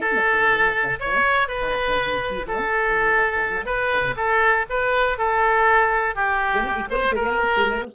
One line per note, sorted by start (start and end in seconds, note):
0.00 0.99 A4
0.99 1.48 C#5
1.48 2.46 B4
2.47 3.65 A4
3.65 4.14 B4
4.16 4.65 A4
4.69 5.18 B4
5.18 6.15 A4
6.15 6.89 G4
6.90 7.14 C5
7.15 7.85 A#4